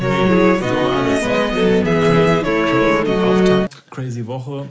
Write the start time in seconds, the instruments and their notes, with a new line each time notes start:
0.00 cello F#3, viola F#4, violin A#4 C#5
0.28 viola E4, violin G#4
0.60 cello B3, viola D#4, violin F#4 D#5
0.92 cello A3, viola C#4
1.21 cello G#3, viola B3, violin B4
1.52 cello F#3, violin A4
1.84 cello E3, violin G#4 E5
2.43 viola A3, cello A3, violin E4 C#5
2.79 cello G#3
3.05 cello F#3, violin F#4 D#5